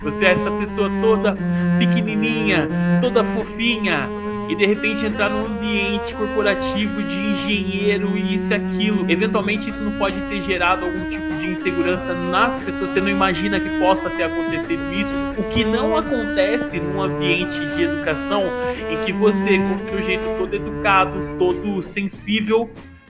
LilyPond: \new Staff \with { instrumentName = "cello" } { \time 4/4 \tempo 4 = 88 gis4 g4 f4 dis4 | f8 g8 gis2 cis'8 c'8 | ais4 c'4 cis'4 fis4~ | fis2 cis'4. dis'8~ |
dis'4 cis'8 c'4 cis'4 dis'8~ | dis'8 e'4 cis'4 a4 d'8~ | d'8 d4 d'4 cis'8 b8 a8 | g4 a4 d2 | }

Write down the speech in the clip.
você é essa pessoa toda pequenininha, toda fofinha, e de repente entrar num ambiente corporativo de engenheiro e isso e aquilo. Eventualmente isso não pode ter gerado algum tipo de insegurança nas pessoas. Você não imagina que possa ter acontecido isso. O que não acontece num ambiente de educação em que você, com seu jeito todo educado, todo sensível,